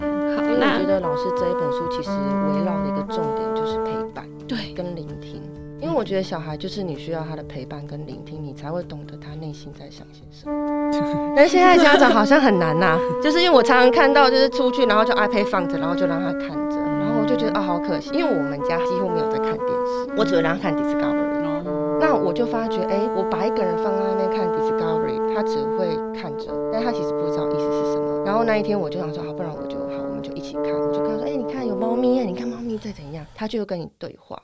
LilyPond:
\new Staff \with { instrumentName = "bassoon" } { \time 4/4 \tempo 4 = 59 d'4 b4 g4 a4 | d1~ | d2~ d16 d'4 cis'8.~ | cis'16 b4 ais4 b4 cis'8.~ |
cis'16 d'4. cis'8 b8 a8 b8 cis'16~ | cis'16 d'4 d4 a4.~ a16~ | a2 d2~ | d4 cis4 d4 b,4 | }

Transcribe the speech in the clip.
好，因为我觉得老师这一本书其实围绕的一个重点就是陪伴，对，跟聆听。因为我觉得小孩就是你需要他的陪伴跟聆听，你才会懂得他内心在想些什么。但现在家长好像很难呐、啊， 就是因为我常常看到，就是出去然后就 iPad 放着，然后就让他看着，然后我就觉得啊、哦，好可惜，因为我们家几乎没有在看电视，我只会让他看 Discovery。哦，那我就发觉，哎、欸，我把一个人放在那边看 Discovery，他只会看着，但他其实不知道意思是什么。然后那一天我就想说，好，不然我就好，我们就一起看。我就跟他说，哎、欸，你看有猫咪，你看猫咪在怎样，他就会跟你对话。